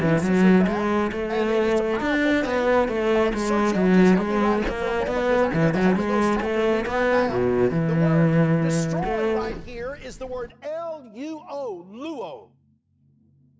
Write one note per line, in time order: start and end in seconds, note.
0.00 0.21 E3
0.21 0.66 F#3
0.67 1.11 G#3
1.12 2.00 A3
2.01 2.44 D4
2.44 2.88 B3
2.88 3.32 A3
3.33 3.74 G#3
3.74 4.18 F#3
4.18 4.62 G#3
4.68 5.06 A#3
5.06 5.50 B3
5.53 5.74 E3
5.74 5.95 F#3
5.95 6.39 G#3
6.41 6.85 A3
6.86 7.29 B3
7.29 7.70 B2
7.70 9.02 E3
9.05 9.49 A3